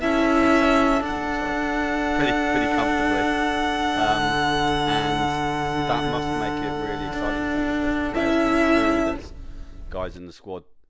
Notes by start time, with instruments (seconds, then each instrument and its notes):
0.00 cello C#4, viola E4, violin A4 E5
1.01 cello D4, viola D4, violin F#5
4.08 cello D3
7.12 cello D4
8.13 cello C#4, viola E4, violin E5